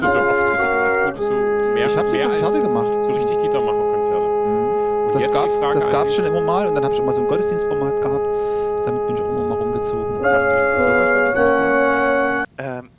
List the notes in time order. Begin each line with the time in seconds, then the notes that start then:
0.00 C#4 F4 G#4 F5
0.58 F#4 A#4
1.13 G#3 G#4 C5 D#5
10.20 C#4 C#5 F5
10.77 B3
11.34 A#3 C#4 F#5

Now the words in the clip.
du so Auftritte gemacht, wo du so mehr, ich mehr so Konzerte gemacht. So richtig mhm. Liedermacher-Konzerte. Mhm. Und das gab es schon immer mal und dann habe ich immer so ein Gottesdienstformat gehabt. Damit bin ich auch immer mal rumgezogen. Hast mhm. du ihn in sowas erlebt, mal? Ähm,